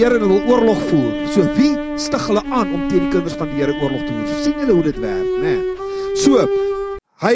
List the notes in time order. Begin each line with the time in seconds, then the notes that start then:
0.00 D4
2.44 C#4
3.27 D4
4.94 F#4
5.76 G4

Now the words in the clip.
Here en hulle wil oorlog voer. So wie stig hulle aan om teen die kinders van die Here oorlog te voer? sien julle hoe dit werk, nê? Nee. So hy